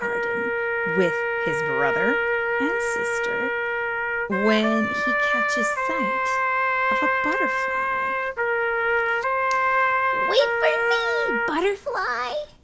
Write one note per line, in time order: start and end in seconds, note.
0.00 4.31 A#4
4.31 4.59 C5
4.62 5.76 D5
5.76 8.35 C5
8.36 9.23 A#4
9.23 10.38 C5
10.38 11.54 A#4